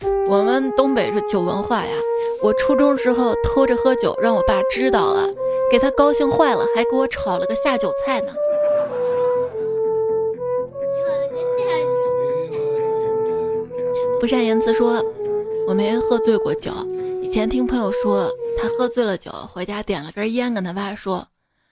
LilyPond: \new Staff \with { instrumentName = "horn" } { \time 4/4 \tempo 4 = 101 g'4 gis'2 ais'4 | c''4 ais'2 c''4 | g'4 c''4 ais'2 | cis''2 d''4 b'4 |
a'4. b'8 cis''4 b'4~ | b'4 a'2 b'4 | a'4. gis'8 a'2 | fis'2 b'4 ais'4 | }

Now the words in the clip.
：‘我们东北这酒文化呀，我初中时候偷着喝酒，让我爸知道了。’给他高兴坏了，还给我炒了个下酒菜呢。不善言辞说，我没喝醉过酒。以前听朋友说，他喝醉了酒，回家点了根烟，跟他爸说